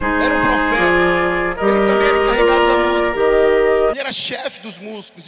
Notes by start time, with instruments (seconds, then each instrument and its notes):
0.00 bassoon G#3, clarinet D#4, oboe G#4, flute C5
0.76 bassoon F3, clarinet F4, flute D5
1.56 bassoon G3, clarinet G4, oboe A#4, flute D#5
1.99 bassoon G#3
2.36 bassoon A#3, clarinet F4, flute D5
3.13 bassoon D#3, clarinet G4, flute D#5